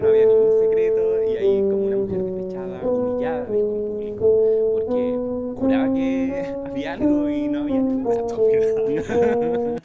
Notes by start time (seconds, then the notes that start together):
0.00 A3
1.39 G3
2.09 F#3
2.82 B3
3.47 G#3
4.20 A3
4.87 B3
5.59 C4
6.28 C#4
7.00 D4
7.68 C4
8.04 A#3
8.36 A3
9.10 A#3